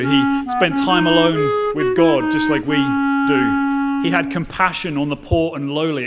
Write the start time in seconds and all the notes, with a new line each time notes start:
0.00 C#4
0.44 B3
0.67 C#4
0.86 D#4
1.32 G#4
1.75 F#4
1.95 E4
2.16 D#4
2.66 C#4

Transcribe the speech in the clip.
He spent time alone with God just like we do. He had compassion on the poor and lowly.